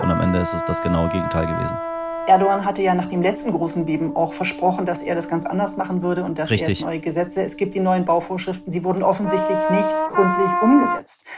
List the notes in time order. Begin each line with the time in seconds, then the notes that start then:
0.00 E4
2.64 D4
9.22 D#4
10.14 F4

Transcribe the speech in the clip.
Und am Ende ist es das genaue Gegenteil gewesen. Erdogan hatte ja nach dem letzten großen Beben auch versprochen, dass er das ganz anders machen würde und dass Richtig. er jetzt neue Gesetze. Es gibt die neuen Bauvorschriften, sie wurden offensichtlich nicht gründlich umgesetzt.